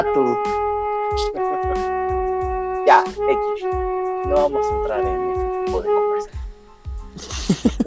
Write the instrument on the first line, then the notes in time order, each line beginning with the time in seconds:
saxophone
0.00 G#4
1.32 F#4
3.15 G#4
3.57 F#4
4.48 G#4
4.91 F#4
5.82 G#4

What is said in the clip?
rato. Ya, X. No vamos a entrar en ese tipo de conversación.